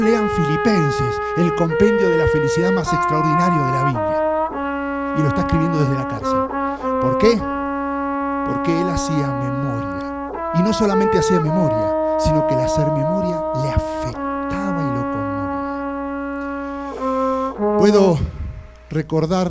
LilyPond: \new Staff \with { instrumentName = "trombone" } { \time 4/4 \tempo 4 = 106 gis'2. ais'4~ | ais'4 f'2 dis'4 | cis'2. c'8 cis'8 | c'4 cis'2.~ |
cis'2~ cis'16 e'4 a'8.~ | a'16 dis'2.~ dis'8.~ | dis'4 cis'2.~ | cis'2 c'4 gis4 | }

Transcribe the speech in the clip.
lean Filipenses, el compendio de la felicidad más extraordinario de la Biblia. Y lo está escribiendo desde la cárcel. ¿Por qué? Porque él hacía memoria. Y no solamente hacía memoria, sino que el hacer memoria le afectaba y lo conmovía. Puedo recordar